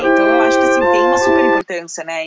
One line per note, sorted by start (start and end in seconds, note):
0.00 0.84 E4
0.00 0.82 G4
0.00 1.61 C5
0.00 0.81 G5
0.81 1.21 F4
0.81 1.24 F4
0.81 1.61 A5
1.21 1.61 E4
1.21 1.61 G4